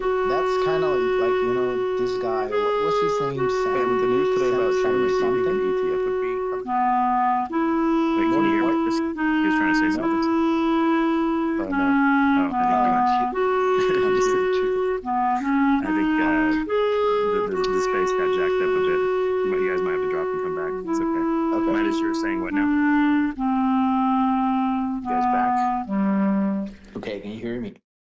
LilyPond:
\new Staff \with { instrumentName = "clarinet" } { \time 4/4 \tempo 4 = 72 fis'2. gis'4 | fis'1 | b4 e'2 dis'4 | e'2 cis'4 b4 |
fis'2 b8 cis'8 dis'4 | gis'4 fis'2.~ | fis'4 e'2 d'4 | c'2 b4 g4 | }